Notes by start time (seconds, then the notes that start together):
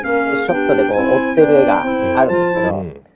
0.00 A#3 C#4 A#4 F5
0.26 G#4
0.48 B3 D4 G4 G5
0.92 C4 E4 C5 G#5
1.35 B3 D4 D5 G5
1.82 C4 E4 C5
2.28 F3 F4 A5
2.52 E4